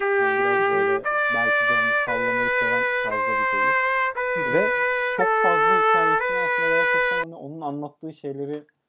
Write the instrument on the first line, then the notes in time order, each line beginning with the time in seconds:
trumpet
0.00 G4
1.04 D5
2.07 B4
3.10 C5
4.15 B4
5.18 A4
6.20 B4